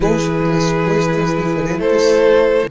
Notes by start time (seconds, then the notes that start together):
0.00 E3 E4 G#4 B4
1.78 A3 A4 C5